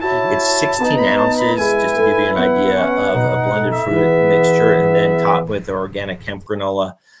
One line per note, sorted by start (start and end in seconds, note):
0.00 0.78 E4
0.00 0.79 F#4
0.00 0.80 C#5
0.00 0.97 A5
0.79 1.57 B3
0.79 1.58 D#4
0.79 3.52 B4
0.97 1.16 B5
1.17 1.36 A5
1.37 1.56 B5
1.56 1.95 G#3
1.56 2.74 E4
1.56 2.34 G#5
1.95 2.34 A3
2.35 3.14 B3
2.35 3.71 F#5
2.74 3.12 C#4
3.12 3.87 B2
3.12 3.90 D#4
3.52 3.91 A4
3.71 5.46 E5
3.87 5.43 E3
3.87 5.46 B3
3.87 5.47 G#4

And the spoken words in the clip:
Mm-hmm. It's 16 ounces, just to give you an idea of a blended fruit mixture, and then topped with organic hemp granola